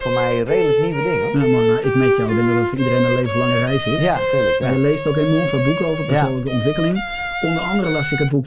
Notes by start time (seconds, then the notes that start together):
0.00 C5
0.47 A4
0.91 A#4
1.40 A4
1.83 G4
2.28 F4
2.78 C5
3.25 C#5
3.67 D#5
4.15 C5
4.60 C#5
6.47 D#5
6.95 F5
7.83 F#5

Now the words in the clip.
voor mij redelijk nieuwe dingen. Ja, maar nou, ik met jou ik denk dat dat voor iedereen een levenslange reis is. Ja, tuurlijk. Maar Ja. je leest ook enorm veel boeken over Ja. persoonlijke ontwikkeling. Onder andere las ik het boek